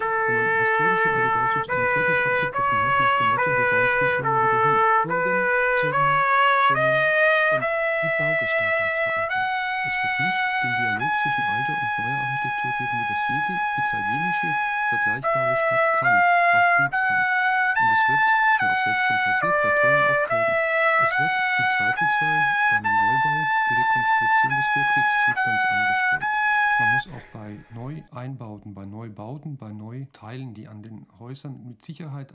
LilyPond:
\new Staff \with { instrumentName = "trumpet" } { \time 4/4 \tempo 4 = 71 a'2 b'4 cis''4 | b'4 a'4 b'4 cis''4 | dis''4 e''2 fis''4~ | fis''4 gis''2.~ |
gis''2 e''4 f''4 | fis''4 a''4 fis''4 d''4 | e''4 fis''4 gis''4 a''4~ | a''4 gis''4 fis''4 gis''4 | }